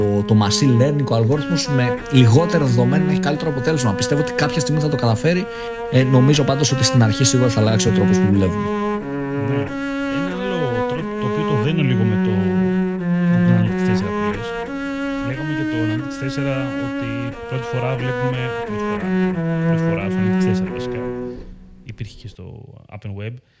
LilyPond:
\new Staff \with { instrumentName = "cello" } { \time 4/4 \tempo 4 = 90 gis2 cis'8 b8 ais8 gis8 | fis4 b2. | ais4 gis8 ais8 c'8 cis'4 fis8~ | fis8 gis4 cis4 cis'4 b8~ |
b8 gis4 fis2 f8~ | f8 fis8 gis8 ais8 cis'4 dis'4 | cis'2 ais4 b8 ais8 | gis8 fis8 e4 fis4 b,4 | }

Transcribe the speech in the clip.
το machine learning, ο αλγόριθμος με λιγότερα δεδομένα να έχει καλύτερο αποτέλεσμα. Πιστεύω ότι κάποια στιγμή θα το καταφέρει. Ε, νομίζω πάντως ότι στην αρχή σίγουρα θα αλλάξει ο τρόπος που δουλεύουμε. Ναι. Ένα άλλο τρόπο το οποίο το δένω λίγο με το Google Analytics 4 που λες. Λέγαμε για το Analytics 4 ότι πρώτη φορά βλέπουμε, πρώτη φορά, πρώτη φορά στο Analytics 4 βασικά, υπήρχε και στο Open Web,